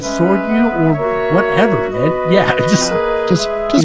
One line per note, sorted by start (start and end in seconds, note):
0.00 0.96 G#3
0.00 0.46 C#4
0.00 0.93 B4
0.00 1.90 E5
0.46 0.94 B3
0.93 1.91 A#3
0.93 1.88 C#5
0.99 2.88 F#4
1.90 2.87 B3
1.90 3.81 B4
1.90 3.33 D#5
2.88 3.35 A#3
2.88 3.81 G#4
3.35 3.81 G#3
3.35 3.81 E5